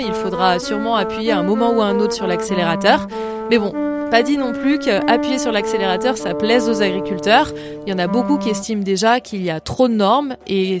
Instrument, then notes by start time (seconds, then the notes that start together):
bassoon
0.01 A3
0.30 B3
0.61 C#4
0.91 A3
1.25 D4
1.53 C4
1.86 A#3
2.16 A3
2.47 G3
3.09 A3
3.71 D4
4.34 C#4
4.95 D4
5.57 A3
6.17 D3
8.04 G3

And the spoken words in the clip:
Il faudra sûrement appuyer un moment ou un autre sur l'accélérateur. Mais bon, pas dit non plus qu'appuyer sur l'accélérateur, ça plaise aux agriculteurs. Il y en a beaucoup qui estiment déjà qu'il y a trop de normes et